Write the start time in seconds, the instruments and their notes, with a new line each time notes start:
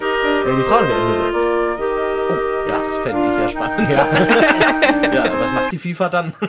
0.00 bassoon D#4, clarinet G4, oboe A#4, flute D#5
0.22 bassoon D4
0.44 bassoon C4, oboe C5
0.65 bassoon A#3
0.88 bassoon A3, clarinet F4
1.32 bassoon A#3, oboe A#4, flute D5
1.76 bassoon D#3, clarinet G4, flute D#5
2.65 bassoon D#4
3.07 bassoon D4, clarinet F4, flute F5
3.52 clarinet D#4, bassoon D#4, flute G5
3.96 bassoon D#3
4.41 bassoon D#4
4.85 bassoon D4
5.28 bassoon C4, oboe C5, flute G#5